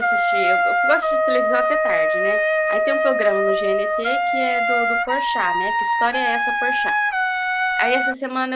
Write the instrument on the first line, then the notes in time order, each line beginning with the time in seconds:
trumpet
0.00 F5
1.01 D#5
4.04 F5
5.08 A#5
6.11 G#5
7.11 F#5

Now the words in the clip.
assistir, eu, gosto de televisão até tarde, né? Aí tem um programa no GNT que é do, do Porchat, né? Que história é essa, Porchat? Aí essa semana